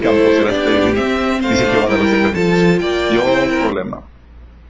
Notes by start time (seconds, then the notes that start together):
0.00 A3 E4 A4 C5
0.45 B3 D4 G4 D5
0.94 C4 E5
1.40 A3 C5 F5
1.65 D4
1.85 G3 E4 A#4 G5
2.33 F3 F4 A4 A5
2.78 A#3 D5 G5
3.24 C4 E4 C5
3.48 A#4